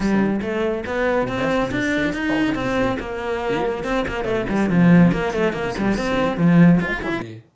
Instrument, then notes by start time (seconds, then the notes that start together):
cello
0.00 G3
0.41 A3
0.86 B3
1.28 C4
1.71 D4
2.13 D#4
2.54 C4
2.99 A#3
3.84 C4
4.07 A#3
4.24 A3
4.49 G3
4.69 F3
5.12 A#3
5.33 A3
5.52 A#3
5.77 G3
5.97 C4
6.37 F3
6.80 F4
7.01 E4